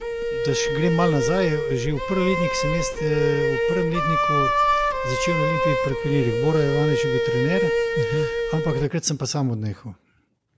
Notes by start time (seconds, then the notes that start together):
0.00 A#4
1.97 C5
2.96 A#4
3.94 D5
4.91 C5
5.89 A#4